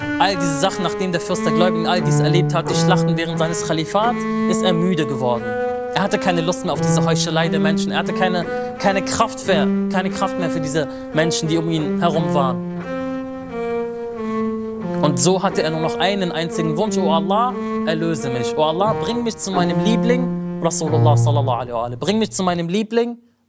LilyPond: \new Staff \with { instrumentName = "double bass" } { \time 4/4 \tempo 4 = 89 d'8 cis'8 gis4 a4 d4 | e4 gis4 a2 | b4 c'4 e4 g4 | a8 b8 c'4 g4 c'4~ |
c'8 ais8 gis8 g8 f4 c'4 | ais4 a4 f4 ais4~ | ais8 a8 g4 a4 ais4 | dis4 f2 ais,4 | }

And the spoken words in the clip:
all diese Sachen, nachdem der Fürst der Gläubigen all dies erlebt hat, die Schlachten während seines Kalifats, ist er müde geworden. Er hatte keine Lust mehr auf diese Heuchelei der Menschen. Er hatte keine, keine, Kraft mehr, keine Kraft mehr für diese Menschen, die um ihn herum waren. Und so hatte er nur noch einen einzigen Wunsch, oh Allah, erlöse mich. Oh Allah, bring mich zu meinem Liebling, Rasulullah sallallahu alaihi wa sallam. Bring mich zu meinem Liebling,